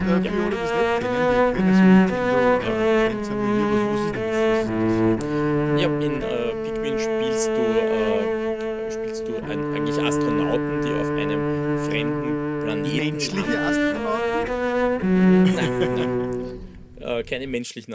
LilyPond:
\new Staff \with { instrumentName = "cello" } { \time 4/4 \tempo 4 = 116 fis8 gis8 ais4 b4 fis4 | b4 a4 gis2 | a4 a,4 d2 | a1~ |
a2~ a16 d4.~ d16~ | d1~ | d2 d'4 ais4 | b4 fis4 b,2 | }